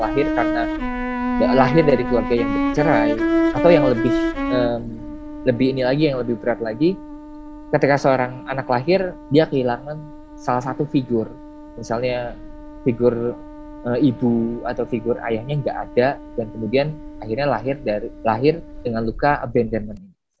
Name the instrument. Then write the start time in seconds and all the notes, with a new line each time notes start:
viola
0.00 D#4
0.79 B3
2.36 C#4
2.76 D4
3.18 E4
3.54 D4
3.94 E4
4.34 C#4
4.72 D4